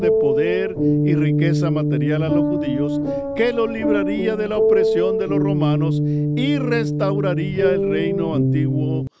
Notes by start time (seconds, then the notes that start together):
0.00 A3
0.76 D3
2.28 D4
3.04 C#4
3.81 D4
4.16 F#3
4.55 A3
5.26 D3
7.57 G3
8.32 C3